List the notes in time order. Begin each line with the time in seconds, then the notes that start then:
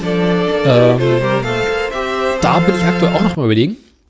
0.00 F3 D4 A4 D5
0.50 A#3
0.72 E4 G4
0.97 A3 F4 A4 C5
1.20 G3 G4 A#4
1.42 A3 A4 C5 F5
1.68 A#3
1.90 C4 G4 E5
2.37 F3 A4 F5